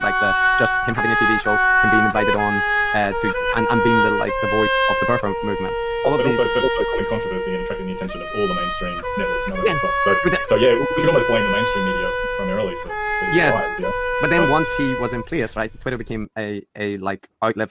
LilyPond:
\new Staff \with { instrumentName = "oboe" } { \time 4/4 \tempo 4 = 126 fis'2 gis'4 fis'4~ | fis'8 b'8 gis'4. ais'8 b'8 ais'8~ | ais'4 c''2 ais'4~ | ais'1~ |
ais'4 dis''2 b'4 | cis''2 b'2~ | b'2. gis'4~ | gis'4 b'2. | }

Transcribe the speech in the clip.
Like the just him having a TV show, him being invited on uh, to and, and being the like the voice of the birther movement. All but, these... also, but also causing controversy and attracting the attention of all the mainstream networks, not only yeah. Fox. So, so yeah, we can almost blame the mainstream media primarily for, for his yes. rise. Yeah. But then but, once he was in place, right, Twitter became a, a like outlet